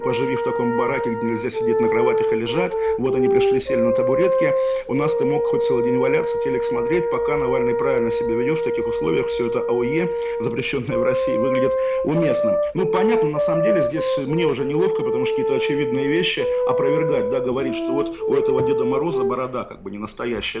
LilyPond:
\new Staff \with { instrumentName = "horn" } { \time 4/4 \tempo 4 = 99 ais'2~ ais'8 a'4. | ais'8 a'8 g'4 c''2 | ais'1~ | ais'1~ |
ais'2 c''2 | d''4 a'4 d''4 c''8 ais'8 | a'2. b'4~ | b'4 e'4 a'4. g'8 | }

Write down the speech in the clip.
поживи в таком бараке, где нельзя сидеть на кроватях и лежать, вот они пришли, сели на табуретке, у нас ты мог хоть целый день валяться, телек смотреть, пока Навальный правильно себя ведет в таких условиях, все это АОЕ, запрещенное в России, выглядит уместным. Ну, понятно, на самом деле, деле здесь мне уже неловко, потому что какие-то очевидные вещи опровергать, да, говорить, что вот у этого Деда Мороза борода как бы не настоящая,